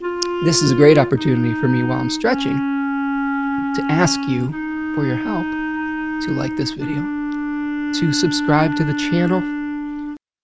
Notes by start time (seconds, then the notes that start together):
0.00 F4
1.13 D#4
2.23 C#4
4.49 D#4
6.77 D4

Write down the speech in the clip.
This is a great opportunity for me while I'm stretching to ask you for your help to like this video, to subscribe to the channel,